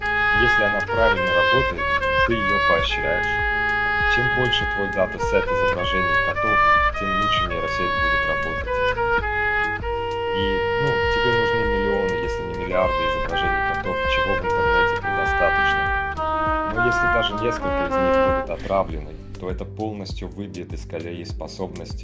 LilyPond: \new Staff \with { instrumentName = "oboe" } { \time 4/4 \tempo 4 = 104 gis'4. ais'8 c''4 cis''8 c''8 | cis''4 gis'2.~ | gis'4 ais'8 b'8 cis''4 d''4 | dis''4 cis''2 b'8 ais'8 |
gis'4 ais'2.~ | ais'2 c''4 g'4 | c''4 ais'4 g'2 | dis'4 f'4 dis'8 cis'8 c'4 | }